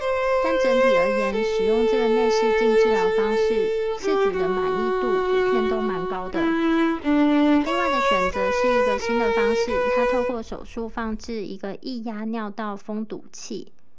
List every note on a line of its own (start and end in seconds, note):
0.00 1.32 C5
1.32 3.99 A4
4.02 4.33 G4
4.33 6.33 F#4
6.33 6.99 E4
7.03 7.65 D4
7.65 8.32 C#5
8.32 8.99 B4
9.00 9.67 A#4
9.68 10.35 B4